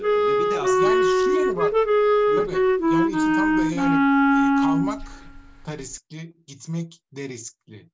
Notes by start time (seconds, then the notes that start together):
0.00 G#4
0.60 F#4
1.55 G#4
1.71 A4
1.84 G#4
2.51 F#4
2.78 E4
3.09 D#4
3.73 C#4